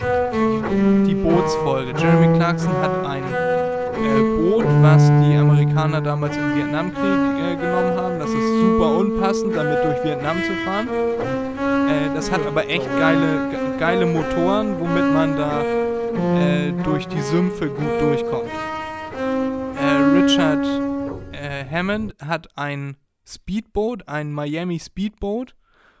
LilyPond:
\new Staff \with { instrumentName = "double bass" } { \time 4/4 \tempo 4 = 91 b8 a8 g4 dis4 e4 | fis4 b4 a4 d4~ | d4. d'4 cis'4 b8~ | b8 a2 b4 e'8~ |
e'8 ais8 c'8 cis'4 gis4 cis'8~ | cis'8 c'8 ais8 c'4 cis'4 ais8~ | ais8 f4 fis8 gis4 ais4 | dis'4 c'4 cis'2 | }